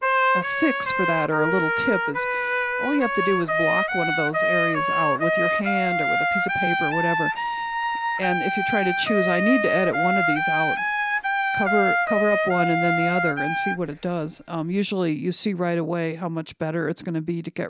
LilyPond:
\new Staff \with { instrumentName = "trumpet" } { \time 4/4 \tempo 4 = 139 c''4 cis''4 c''4 ais'4~ | ais'4 b'2 cis''4 | dis''4 fis''4 dis''4 cis''4 | dis''4 f''2 g''4 |
a''4 ais''2 g''4~ | g''4 dis''2 f''4 | g''4 gis''4 g''4 f''4 | dis''4 f''2 g''4 | }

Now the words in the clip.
a fix for that or a little tip is all you have to do is block one of those areas out with your hand or with a piece of paper or whatever. And if you're trying to choose, I need to edit one of these out. Cover cover up one and then the other and see what it does. Um, usually, you see right away how much better it's going to be to get